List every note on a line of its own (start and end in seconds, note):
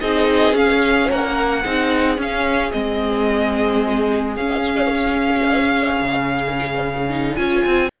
0.00 0.53 C4
0.00 0.53 D#4
0.00 1.09 G#4
0.00 0.55 D#5
0.53 1.08 C#4
0.53 1.62 C#4
0.53 1.10 F5
1.09 1.65 A#3
1.09 1.61 A#4
1.09 2.20 F#5
1.61 2.17 C4
1.61 2.17 D#4
1.61 7.89 G#4
2.17 2.71 C#4
2.17 2.72 C#4
2.17 2.71 F5
2.71 4.36 G#3
2.71 4.36 C4
2.71 4.35 D#5
4.35 6.00 C#4
4.35 7.09 C#4
4.35 7.35 F5
6.01 7.37 C#3
7.09 7.36 D#4
7.35 7.65 C#4
7.35 7.89 F4
7.35 7.89 G#5
7.65 7.89 C4